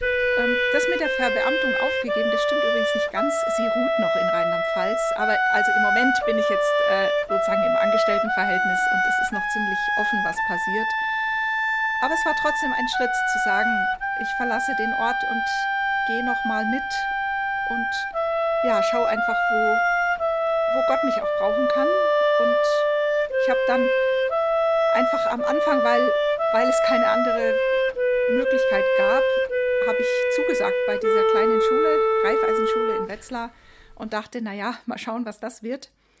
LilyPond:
\new Staff \with { instrumentName = "clarinet" } { \time 4/4 \tempo 4 = 58 b'4 c''4 d''4 e''4~ | e''4 fis''4 d''4 e''4 | fis''4 gis''4 a''2~ | a''8 fis''4 g''2~ g''8~ |
g''4. e''4 f''4 e''8~ | e''8 d''2 c''4 e''8~ | e''8 d''4 e''4 c''8 b'8 c''8~ | c''8 b'4. a'2 | }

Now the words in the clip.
Ähm, das mit der Verbeamtung aufgegeben, das stimmt übrigens nicht ganz. Sie ruht noch in Rheinland-Pfalz. Aber also im Moment bin ich jetzt äh, sozusagen im Angestelltenverhältnis und es ist noch ziemlich offen, was passiert. Aber es war trotzdem ein Schritt zu sagen, ich verlasse den Ort und gehe noch mal mit und ja, schau einfach, wo, wo Gott mich auch brauchen kann. Und ich habe dann einfach am Anfang, weil, weil es keine andere Möglichkeit gab, habe ich zugesagt bei dieser kleinen Schule, Reifeisenschule in Wetzlar und dachte, na ja, mal schauen, was das wird.